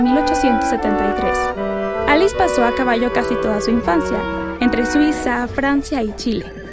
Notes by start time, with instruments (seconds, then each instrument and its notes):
0.00 bassoon B3, clarinet D4, oboe B4, flute G5
0.38 bassoon C#4
0.44 clarinet E4
0.76 bassoon D4, clarinet F#4, oboe A4, flute F#5
1.15 bassoon B3, oboe D5
1.53 bassoon G3, clarinet G4, oboe B4, flute E5
1.92 bassoon A3
2.30 bassoon B3, clarinet F#4, flute D5
2.70 flute C#5
3.06 bassoon E3, clarinet G4
3.81 bassoon F#3, clarinet F#4, oboe A#4
4.20 clarinet E4
4.57 bassoon B2, clarinet D#4, oboe F#4, flute B4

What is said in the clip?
1873. Alice pasó a caballo casi toda su infancia, entre Suiza, Francia y Chile,